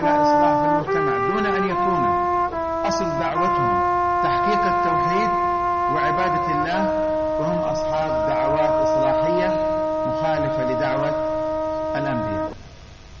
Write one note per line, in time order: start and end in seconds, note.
0.00 0.83 D4
0.86 1.69 G4
1.69 2.51 F4
2.51 3.34 E4
3.34 6.67 F4
6.68 12.51 D#4